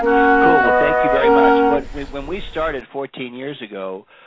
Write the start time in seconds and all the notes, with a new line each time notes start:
0.00 A#3 C#4 F#4 F#5
0.62 B3 D#5
1.19 A#3 C#4 A#4 F#5